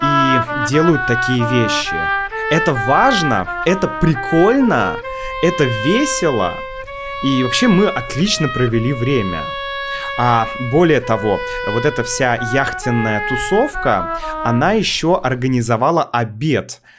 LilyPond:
\new Staff \with { instrumentName = "oboe" } { \time 4/4 \tempo 4 = 131 e'4 d'8 e'8 fis'4 d'4 | g'4 a'4 g'4. f'8 | dis'4 g'4 ais'4 c''4~ | c''2. cis''4~ |
cis''2 dis''4 cis''4~ | cis''1 | b'2. fis'4 | gis'2 fis'8 e'8 dis'4 | }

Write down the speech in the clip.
и делают такие вещи. Это важно, это прикольно, это весело. И вообще мы отлично провели время. А более того, вот эта вся яхтенная тусовка, она еще организовала обед